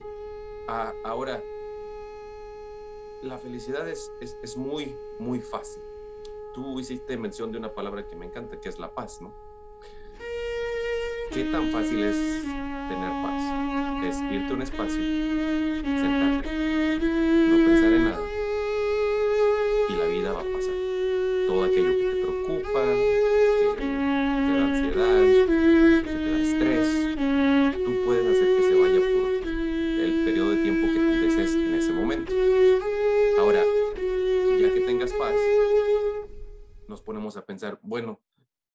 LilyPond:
\new Staff \with { instrumentName = "viola" } { \time 4/4 \tempo 4 = 53 gis'1~ | gis'1~ | gis'4 ais'4 dis'4 cis'4~ | cis'4 dis'4 cis'8 dis'8 e'4 |
gis'2 fis'2 | gis'4 cis'4 fis'8 e'8 dis'4 | cis'8 fis'4. e'2~ | e'8 fis'8 gis'4 fis'4 gis'4 | }